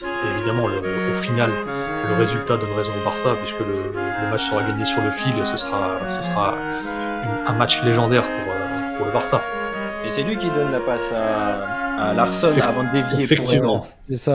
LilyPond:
<<
  \new Staff \with { instrumentName = "clarinet" } { \time 4/4 \tempo 4 = 145 cis''2 dis''2 | f''2 dis''2~ | dis''4. f''4 fis''4 f''8~ | f''8 dis''4 cis''2 fis''8~ |
fis''8 f''2 dis''4.~ | dis''8 f''2. dis''8~ | dis''4 f''4 cis''4 dis''4 | f''4 dis''2 f''4 | }
  \new Staff \with { instrumentName = "oboe" } { \time 4/4 gis'4 ais'8 c''8 cis''4 c''4 | cis''2 c''2~ | c''4. gis'4 ais'4 gis'8~ | gis'4 fis'8 f'4 fis'8 gis'8 ais'8~ |
ais'8 b'4 ais'8 gis'8 fis'4 gis'8~ | gis'4. cis''2~ cis''8~ | cis''4 c''4 ais'4 gis'8 fis'8 | f'4 ais'4 gis'2 | }
  \new Staff \with { instrumentName = "clarinet" } { \time 4/4 f'2 ais'4 gis'4~ | gis'1~ | gis'4 fis'8 f'8 dis'8 cis'4.~ | cis'8 c'4 cis'4 ais4 dis'8~ |
dis'4. d'4 ais4 dis'8~ | dis'8 cis'4 gis'4 ais'4. | gis'4 f'2 dis'4 | cis'2 c'4 gis4 | }
  \new Staff \with { instrumentName = "cello" } { \time 4/4 cis'8 c'8 ais4 fis4 gis4 | cis8 dis8 f8 cis8 gis2~ | gis4. cis'8 c'8 ais8 c'8 cis'8~ | cis'8 gis4 ais4 fis8 f8 dis8~ |
dis8 gis4 ais4 dis4 c'8~ | c'8 cis'4. c'8 ais8 gis8 g8 | gis4 a4 ais4 c'4 | cis'4 fis4 gis4 cis4 | }
>>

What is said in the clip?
Et évidemment, au final, le résultat donne raison au Barça, puisque le, match sera gagné sur le fil et ce sera, un match légendaire pour, euh, pour le Barça. Et c'est lui qui donne la passe à, à Larson avant de dévier. Effectivement, c'est ça.